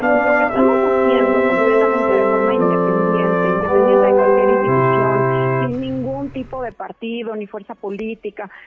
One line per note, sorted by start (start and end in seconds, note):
0.00 0.52 B3
0.00 0.52 D4
0.00 0.50 D5
0.00 0.49 F5
0.49 3.64 C4
0.49 1.07 C4
0.49 1.54 G4
0.49 2.56 E5
1.07 1.57 B3
1.57 2.08 A3
1.57 3.63 A4
2.08 2.57 G3
2.57 3.60 F3
2.57 4.14 D5
3.63 4.66 G3
3.63 4.67 B3
3.63 5.70 G4
4.17 5.72 C5
4.66 5.69 C3
4.66 5.70 E4